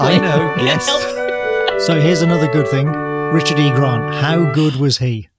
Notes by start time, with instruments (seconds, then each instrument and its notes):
0.00 tuba D4, trombone F#4, horn A4, trumpet D5
0.27 tuba C#4
0.56 tuba B3, horn B4
0.85 horn C#5
1.14 trombone B4, horn D5, trumpet F#5
1.43 tuba A3
1.69 tuba G3, trumpet E5
2.26 tuba A3, trombone A4, horn C#5
2.55 trombone G4
2.84 tuba D3, trombone F#4, horn A4, trumpet D5
4.26 trombone G4, trumpet E5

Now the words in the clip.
I know, can yes. help. so here's another good thing: Richard E. Grant. How good was he?